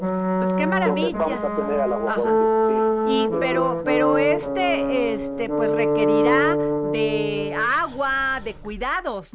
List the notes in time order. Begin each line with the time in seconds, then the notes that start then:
0.00 F#3
1.13 G#3
2.22 A3
3.29 E3
3.83 D3
4.40 C#3
5.46 D3